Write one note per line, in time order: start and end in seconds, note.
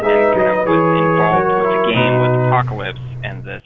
0.00 0.32 G#3
0.00 0.65 D#4
0.00 1.31 B4
0.00 0.34 E5
0.34 0.65 F#3
0.34 0.66 D#5
0.65 1.30 E3
0.65 1.30 G#4
0.65 1.94 C#5
1.31 1.94 F#3
1.31 1.63 F#4
1.31 1.95 A#4
1.63 1.93 E4
1.93 2.59 B2
1.93 2.58 D#4
1.93 2.60 F#4
1.93 2.59 B4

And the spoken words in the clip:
and kind of was involved with the game was Apocalypse, and the